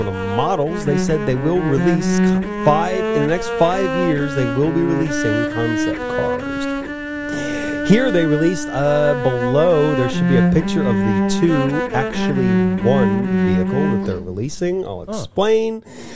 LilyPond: \new Staff \with { instrumentName = "cello" } { \time 4/4 \tempo 4 = 136 ais4. gis8 fis8 gis8 cis8 dis8 | f8 fis4 gis4 a4 ais8~ | ais8 c'4 cis'4 cis4 d'8~ | d'8 dis'4 b4 cis'4 d'8~ |
d'1 | b2 c'4 f4 | g2 c'8 b8 a8 g8 | fis4 g4 fis4 g4 | }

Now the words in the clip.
of the models. They said they will release five in the next five years. They will be releasing concept cars. Here they released uh, below. There should be a picture of the two, actually one vehicle that they're releasing. I'll explain.